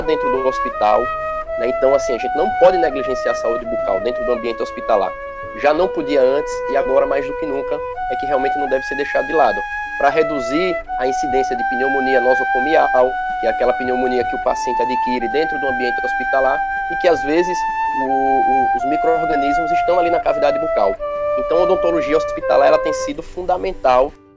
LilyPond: \new Staff \with { instrumentName = "flute" } { \time 4/4 \tempo 4 = 83 b'8 cis''8 dis''4 e''4 fis''4 | dis''4 e''8 dis''8 cis''2 | b'2. fis''4 | gis''2 e''4 fis''4 |
g''2 fis''2 | a''4 g''2. | a''4 g''4 f''2 | e''4 d''2 c''4 | }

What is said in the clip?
dentro do hospital. Né? Então, assim, a gente não pode negligenciar a saúde bucal dentro do ambiente hospitalar. Já não podia antes e agora mais do que nunca é que realmente não deve ser deixado de lado para reduzir a incidência de pneumonia nosocomial, que é aquela pneumonia que o paciente adquire dentro do ambiente hospitalar e que às vezes o, o, os micro-organismos estão ali na cavidade bucal. Então a odontologia hospitalar ela tem sido fundamental